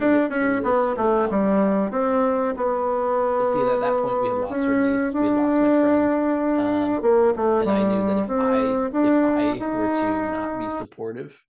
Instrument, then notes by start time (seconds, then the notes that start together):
bassoon
0.00 D4
0.29 C#4
0.63 B3
0.96 A3
1.29 G3
1.90 C4
2.56 B3
4.49 C#4
5.12 D4
7.02 A#3
7.36 A3
7.64 G3
8.27 C4
8.92 D4
9.59 D#4